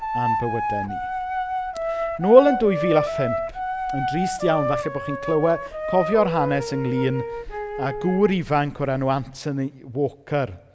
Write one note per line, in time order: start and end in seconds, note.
0.00 0.42 A5
0.42 0.86 G#5
0.86 1.73 F#5
1.73 2.17 E5
2.19 2.63 F#5
2.63 3.05 D5
3.05 3.50 E5
3.52 4.39 F#5
4.39 4.81 D5
4.81 5.70 C#5
5.70 6.13 D#5
6.13 6.57 B4
6.57 7.45 A#4
7.49 8.37 G#4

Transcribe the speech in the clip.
a'n bywydau ni. Nôl yn 2005, yn drist iawn falle bod chi'n clywed, cofio'r hanes ynglyn a gŵr ifanc o'r enw Anthony Walker